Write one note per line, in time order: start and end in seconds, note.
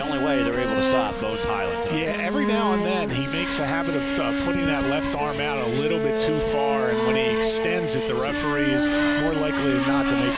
0.00 0.52 C#4
0.55 1.06 C4
1.06 2.05 A#3
2.05 3.08 G#3
3.12 5.18 C#4
5.18 8.28 A3
8.29 9.32 D4
9.32 10.35 C#4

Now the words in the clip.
only way they're able to stop Bones Hyland tonight. Yeah, every now and then he makes a habit of uh, putting that left arm out a little bit too far, and when he extends it, the referee is more likely than not to make